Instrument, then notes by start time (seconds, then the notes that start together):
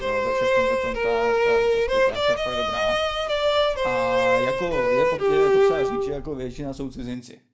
violin
0.00 C5
0.94 A#4
1.88 C5
2.14 D5
2.36 D#5
3.28 D5
3.75 C5
4.71 B4
5.18 G4